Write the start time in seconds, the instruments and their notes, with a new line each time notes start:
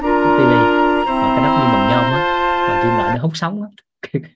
0.00 bassoon D4, clarinet F4, oboe A#4, flute A#5
1.05 clarinet C4, bassoon E4, oboe C5
2.11 clarinet F4, bassoon F4, flute A5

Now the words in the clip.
cái tivi. Mà cái nắp như bằng nhôm á bằng kim loại nó hút sóng á.